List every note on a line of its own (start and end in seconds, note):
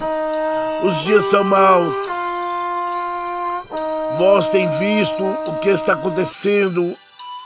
0.00 1.05 D#4
1.05 2.07 G4
2.07 3.65 F4
3.72 6.33 D#4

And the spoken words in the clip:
Os dias são maus. Vós tem visto o que está acontecendo